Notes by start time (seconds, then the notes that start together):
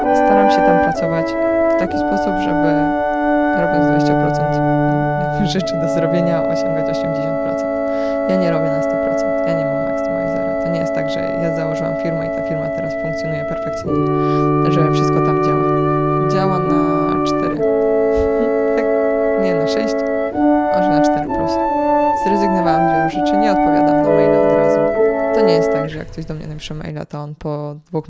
0.00 B3 D4 B4 G5
0.93 C#4 E4 A4 E5
1.86 D4 F#5
3.72 D3
5.55 A3 E5
5.61 C#4
13.86 D3 F#4 D5
16.65 D4
17.55 A3 C#4 E5
20.31 D4 F#5
21.27 C#4 E4 A5
21.68 D4
22.20 E4
22.65 G5
23.11 D4 F#5
24.02 G#3 B4 E5
24.95 A3 C#4 A4